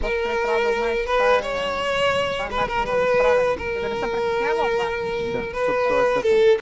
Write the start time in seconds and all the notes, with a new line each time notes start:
0.02 A#4
1.06 B4
1.42 C#5
2.50 B4
2.68 A#4
2.85 B4
3.57 A#4
5.53 B4
6.22 A4